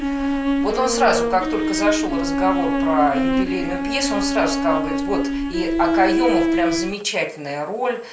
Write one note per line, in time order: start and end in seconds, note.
0.00 0.69 C#4
0.71 1.40 A#3
1.40 2.09 D#4
2.09 3.11 C#4
3.11 3.46 C4
3.46 5.53 C#4
5.53 6.91 E4